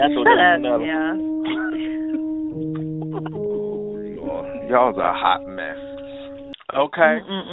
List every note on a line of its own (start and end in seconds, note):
0.00 0.82 D4
0.82 2.51 D#4
2.52 3.34 D#3
3.34 4.18 G#3
4.22 6.53 C#4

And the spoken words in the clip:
I thought Shut that was another. chaos. Oh Lord, y'all's a hot mess. Okay, Mm-mm-mm.